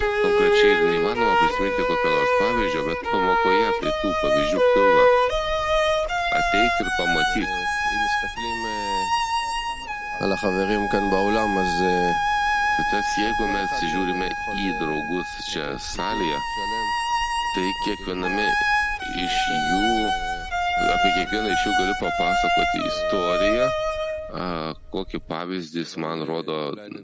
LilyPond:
\new Staff \with { instrumentName = "violin" } { \time 4/4 \tempo 4 = 79 gis'4. ais'8 b'2 | ais'4 dis''4 b'4 dis''4 | f''4 fis''8. gis''4~ gis''16 ais''4~ | ais''4 gis''2.~ |
gis''1~ | gis''4 ais''2. | gis''4 fis''2 f''4 | fis''4 f''4 dis''2 | }